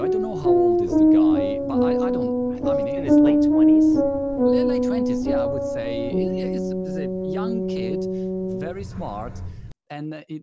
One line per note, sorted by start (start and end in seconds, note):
0.00 0.43 F#4
0.44 0.88 F4
0.91 1.32 D#4
1.32 1.73 C#4
1.73 2.60 B3
2.62 3.06 C#4
3.07 3.50 D4
3.50 3.93 D#4
3.94 4.37 C#4
4.37 5.24 B3
5.25 6.11 C#4
6.11 8.72 F#3